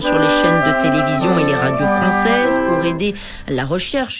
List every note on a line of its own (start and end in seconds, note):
0.00 0.58 B3
0.00 0.60 D4
0.00 1.19 G4
0.00 0.60 D5
0.58 1.18 C4
0.58 1.50 C4
0.58 1.20 E5
1.18 1.78 F3
1.18 1.78 A4
1.18 2.40 D5
1.53 1.68 B3
1.69 1.79 A3
1.78 2.40 G3
1.78 2.40 B3
1.78 2.98 G4
2.40 3.01 C3
2.40 3.00 E4
2.40 3.02 C5